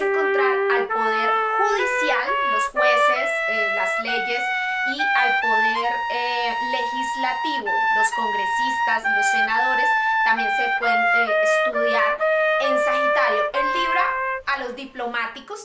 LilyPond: \new Staff \with { instrumentName = "trumpet" } { \time 4/4 \tempo 4 = 133 g'2 a'2 | b'4 cis''4 d''4 e''4~ | e''4 fis''2 g''4 | a''8. c'''16 ais''2.~ |
ais''4 a''4 ais''2 | g''4 a''2 g''4 | f''4 dis''4 d''4 dis''4 | d''2 c''2 | }